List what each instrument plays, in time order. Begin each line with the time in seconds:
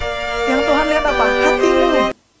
0.00 cello A#3, viola A#4, violin D5 F5
1.06 cello B3, viola G4, violin G5
1.56 cello C4, violin C5 D#5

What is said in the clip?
Yang Tuhan lihat apa? Hatimu.